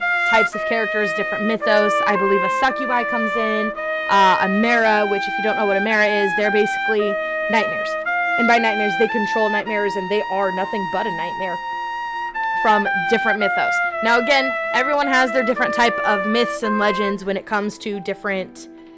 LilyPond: \new Staff \with { instrumentName = "trumpet" } { \time 4/4 \tempo 4 = 112 f''4 dis''2 d''4 | c''4 d''2 dis''4~ | dis''4 g''2 gis''4 | g''4 dis''2 f''4 |
g''4 a''4 ais''2~ | ais''2. a''4 | g''4 f''4 e''2 | f''8 e''8 d''2 c''4 | }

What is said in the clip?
types of characters, different mythos. I believe a succubi comes in, uh, a mara, which, if you don't know what a mara is, they're basically nightmares. And by nightmares, they control nightmares and they are nothing but a nightmare from different mythos. Now, again, everyone has their different type of myths and legends when it comes to different